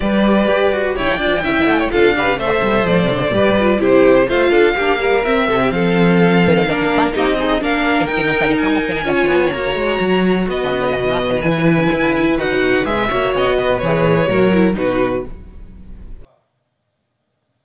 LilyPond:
<<
  \new Staff \with { instrumentName = "violin" } { \time 4/4 \tempo 4 = 126 d''2 g''2 | f''4 e''4 d''2 | c''4 f''2 e''4 | f''2. dis''4 |
f''4 g''4 gis''2 | ais''2 dis''2 | gis''2 fis''4 e''4 | dis''4 cis''2 b'4 | }
  \new Staff \with { instrumentName = "violin" } { \time 4/4 b'2 cis''8 d''8 e''8. cis''16 | a'8 b'8 c''2 b'4 | g'4 c''8 a'8 g'8 ais'4 a'16 g'16 | a'2 ais'4 g'8 dis'8 |
ais'2. cis''4~ | cis''2 b'2~ | b'2.~ b'8 cis''8~ | cis''8 b'4. ais'4 fis'4 | }
  \new Staff \with { instrumentName = "viola" } { \time 4/4 g'2~ g'8 f'8 e'4 | f'8 g'8 a'2 g'8 f'8 | e'4 f'4 d'8 g8 c'4~ | c'2 d'4 dis'8 gis'8 |
d'4 dis'2 f'4 | fis'1 | e'2 fis'4 gis'8 fis'8~ | fis'4 gis'4 fis'8 e'8 dis'4 | }
  \new Staff \with { instrumentName = "cello" } { \time 4/4 g4 g'8 fis'8 e'8 d'8 cis'8 a8 | d'4 a8 g8 f8 d8 g4 | c4 a8 d'8 ais4 c'8 c8 | f2 ais4 c'4 |
ais4 dis'2 cis'8 b8 | ais8 gis8 fis4 b4 b,4 | e4 e'4 dis'4 gis8 ais8 | b4 e4 fis4 b,4 | }
>>